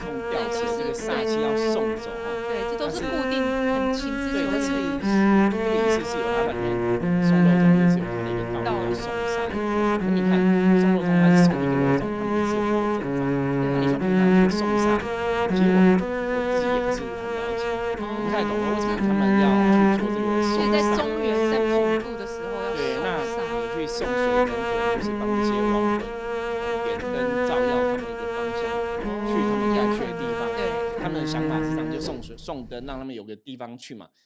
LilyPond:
\new Staff \with { instrumentName = "cello" } { \time 4/4 \tempo 4 = 60 ais4 a4 ais4 c'4 | cis'4 g8 a8 ais8 ais,8 f4 | ais,4 ais8 gis8 fis4 f8 cis8 | gis4 cis4 fis8 gis8 ais8 fis8 |
b4 ais4 gis4 g4 | gis4 a4 ais2 | b8 ais8 gis4 ais4 b4 | ais4 gis4 ais4 dis4 | }